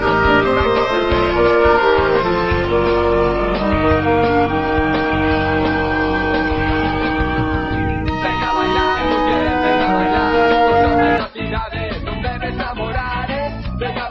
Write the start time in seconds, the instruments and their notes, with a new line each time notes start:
0.00 bassoon D#4, clarinet G4, oboe A#4, flute D#5
0.26 bassoon D4
0.43 bassoon C4, oboe C5
0.63 bassoon A#3
0.85 bassoon A3, clarinet F4
1.34 bassoon A#3, oboe A#4, flute D5
1.77 bassoon D#3, clarinet G4, flute C5
2.22 bassoon F3, clarinet F4, oboe A4
2.67 bassoon A#3, oboe A#4, flute D5
3.37 bassoon G#3
3.57 bassoon G3, clarinet D#4, flute D#5
3.79 bassoon D#3
4.03 bassoon A#3, flute F5
4.25 clarinet D4
4.46 bassoon D#3, clarinet D#4, flute G5
8.04 oboe D#5, flute A#5
8.51 bassoon D#4, clarinet F#4
8.96 bassoon B3, clarinet D#4, flute G#5
9.42 oboe B4, flute F#5
9.86 bassoon F#3, oboe A#4
10.10 bassoon G#3
10.30 bassoon A#3, flute F5
10.74 clarinet D4
10.97 oboe G#4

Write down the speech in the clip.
da cintura e comecei a berrar Ven a bailar, muller, ven a bailar Cos homes da